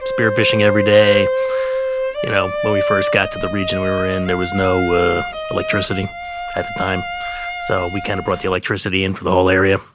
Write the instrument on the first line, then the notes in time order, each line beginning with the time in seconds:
violin
0.00 C5
2.14 D5
3.19 D#5
4.25 F5
5.32 D#5
5.89 F5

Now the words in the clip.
Spearfishing every day. You know, when we first got to the region we were in, there was no uh, electricity at the time, so we kind of brought the electricity in for the whole area,